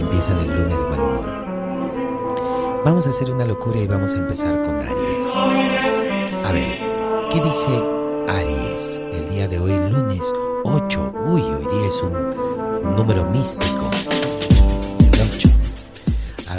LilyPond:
\new Staff \with { instrumentName = "bassoon" } { \time 4/4 \tempo 4 = 124 gis4 cis'8 b8 ais8 gis8 fis4 | b1 | cis'4 d'4 b4 g4 | a8 g8 fis4 a4 d4~ |
d1 | d'8 c'8 b4 g4 a4 | b4 c'8 b8 a8 g8 fis4 | g4 d4 g,2 | }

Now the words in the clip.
empiezan el lunes de mal humor. Vamos a hacer una locura y vamos a empezar con Aries. A ver, ¿qué dice Aries el día de hoy, lunes 8? Uy, hoy día es un, número místico. El 8. A